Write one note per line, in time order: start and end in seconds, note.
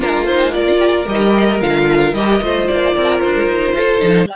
0.00 1.06 A#3
0.00 0.27 D4
0.00 0.53 F4
0.00 0.25 A#4
0.25 0.52 D#4
0.25 0.51 C5
0.52 1.05 F4
0.52 2.43 A#4
0.52 1.06 D5
1.06 1.61 G3
1.06 1.59 G4
1.06 1.61 D#5
1.61 2.13 D3
1.61 2.14 F4
1.61 2.14 F5
2.13 2.40 G3
2.13 2.42 G4
2.13 2.67 D#5
2.41 2.68 A3
2.41 4.01 F4
2.41 2.94 C5
2.67 2.96 A#3
2.67 3.20 D5
2.94 3.22 C4
2.94 3.74 A#4
3.20 3.46 D4
3.20 4.26 C5
3.46 3.73 D#4
3.74 4.01 F4
3.74 4.26 A4
4.01 4.26 F3
4.01 4.26 D#4